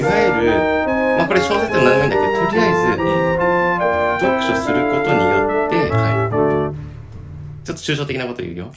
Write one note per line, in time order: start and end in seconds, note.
0.00 0.42 A#3
0.00 0.46 D4
0.00 0.84 A#4
0.00 0.44 F5
0.42 0.84 D#4
0.42 1.29 D#4
0.42 0.87 G5
0.84 1.24 C4
0.84 1.26 C5
0.84 1.29 G#5
1.24 1.66 C#4
1.24 1.69 C#4
1.24 1.49 G#4
1.24 1.50 F5
1.50 1.71 A#4
1.50 1.68 G5
1.68 2.09 G#3
1.68 2.11 C4
1.68 2.10 C5
1.68 2.10 G#5
2.09 2.51 G3
2.09 2.33 D4
2.09 2.52 A#4
2.09 2.51 A#5
2.33 2.54 E4
2.51 2.94 F3
2.51 2.97 F4
2.51 2.94 A4
2.51 2.93 A5
2.94 3.36 E3
2.94 3.37 G4
2.94 3.77 C5
2.94 3.39 A#5
3.37 3.81 F3
3.37 4.21 F4
3.37 3.79 A5
3.77 4.22 A#3
3.77 4.19 D5
3.77 4.63 G5
4.21 4.64 C4
4.21 5.05 E4
4.21 4.42 C5
4.44 4.65 A#4
4.64 5.04 D4
4.64 6.11 A4
4.64 5.47 F5
5.04 5.25 F3
5.04 5.87 D4
5.28 5.48 G3
5.47 5.90 A3
5.47 5.68 E5
5.70 5.89 D5
5.87 6.30 A2
5.87 6.29 C#4
5.87 6.31 E5
6.11 6.32 G4
6.30 6.72 D3
6.30 6.73 A3
6.30 6.76 F#4
6.30 6.73 D5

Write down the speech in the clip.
い、わゆる、まあこれ小説でも何でもいいんだけど、とりあえず、うん。読書することによって、はい。ちょっと抽象的なこと言うよ。